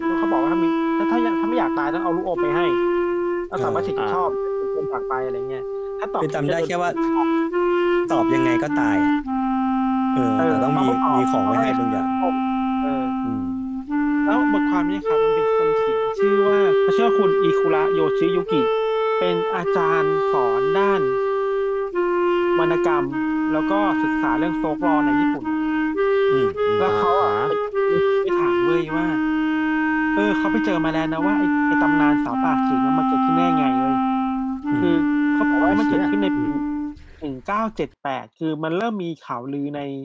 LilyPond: \new Staff \with { instrumentName = "clarinet" } { \time 4/4 \tempo 4 = 52 e'2 f'4 g'4~ | g'2 e'8 f'8 e'8 d'8 | c'1 | d'4 a'4 g'2 |
a'4 g'2 f'4 | dis'4. d'8 dis'8 g'8 gis'4 | g'8 f'8 dis'2 d'4 | c'2 d'2 | }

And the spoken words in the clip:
เขาบอกว่าถ้ามีถ้าถ้าถ้าไม่อยากตายต้องเอาลูกอมไปให้เอาสามารถฉีกชอบเดินจากไปอะไรเงี้ยถ้าตอบคือจำได้แค่ว่าตอบยังไงก็ตายอะเออแต่ต้องมีเมีของไว้ให้บางอย่างเออ อืมแล้วบทความนี้ครับ มันเป็นคนเขียนชื่อว่าเขาชื่อว่าคุณอิคุระโยชิยุกิเป็นอาจารย์สอนด้านวรรณกรรมแล้วก็ศึกษาเรื่องโฟกลอร์ในญี่ปุ่นอะอืมอืมแล้วเขาอะอ่าฮะไปมีสมมติฐานเว้ยว่าเออเขาไปเจอมาแล้วนะว่าไอไอตำนานสาวปากฉีกเนี่ยมันเกิดขึ้นได้ไงเว้ยคือเขาบอกว่ามันเกิดขึ้นในปีหนึ่งเก้าเจ็ดแปดคือมันเริ่มมีข่าวลือใน